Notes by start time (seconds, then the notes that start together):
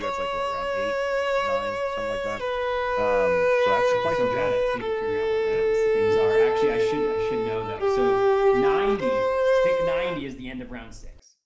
0.00 C#5
2.39 B4
4.80 A4
7.79 G4
8.99 C5